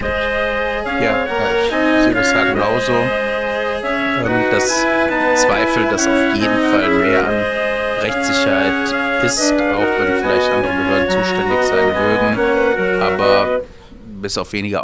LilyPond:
<<
  \new Staff \with { instrumentName = "trumpet" } { \time 4/4 \tempo 4 = 141 dis''2 f''4 fis''4 | gis''4 f''4 dis''2~ | dis''4 e''4 fis''4 gis''4 | a''4 gis''4 fis''4 gis''8 fis''8 |
e''4 dis''2 f''4 | fis''4 f''4 dis''8 f''8 fis''4 | gis''2 ais''2 | gis''4 fis''4. e''8 dis''4 | }
  \new Staff \with { instrumentName = "clarinet" } { \time 4/4 c''2 cis''2 | dis''4 cis''4 c''2~ | c''4 cis''4 b'2~ | b'2 cis''4 dis''4 |
gis'8 ais'8 c''2 cis''4~ | cis''2 b'4 ais'4 | dis''4 cis''2 dis''4~ | dis''4 cis''8 b'8 ais'4 b'4 | }
  \new Staff \with { instrumentName = "cello" } { \time 4/4 gis'2. ais'4 | dis'4 f'8 fis'8 gis'2~ | gis'2 fis'4 e'4 | b4 e'2 dis'4 |
e'8 fis'8 gis'2.~ | gis'2. fis'4~ | fis'4 f'4 fis'2 | b4 cis'4 fis'2 | }
  \new Staff \with { instrumentName = "bassoon" } { \time 4/4 gis2 cis'8 c'8 ais4 | c'4 cis'4 gis2~ | gis4 cis'4 dis'4 e'4 | dis'4 e'4 cis'4 c'4 |
cis'4 gis2 cis'4~ | cis'2 d'4 dis'8 cis'8 | b4 cis'4 fis4 b8 ais8 | gis4 ais4 fis4 b4 | }
>>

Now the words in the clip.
gibt. Ja, ja, ich sehe das ja genauso, ähm, dass im Zweifel das auf jeden Fall mehr an Rechtssicherheit ist, auch wenn vielleicht andere Behörden zuständig sein mögen. Aber bis auf wenige